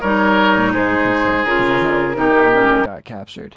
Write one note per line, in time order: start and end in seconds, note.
0.00 0.74 G3
0.00 1.46 D#4
0.00 0.71 A#4
0.00 0.72 C#5
0.73 1.44 G#3
0.73 2.16 G#4
0.73 1.45 C5
1.44 2.16 C#3
1.44 2.14 F4
1.44 2.86 A#4
2.14 2.86 D#3
2.14 2.49 D#4
2.14 2.86 G4
2.52 2.86 C#4